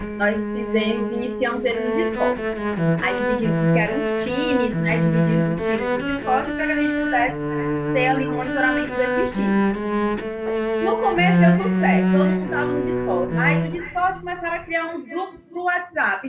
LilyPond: \new Staff \with { instrumentName = "cello" } { \time 4/4 \tempo 4 = 140 gis1 | a4 b8 a8 gis8 e8 b4 | e4 a4 b4 e4~ | e4 a8 b8 cis'8 a8 d'4~ |
d'4 d2~ d8. d'16~ | d'8. b4 g4 gis4 a16~ | a2 f4 fis4~ | fis4 b,2 e4 | }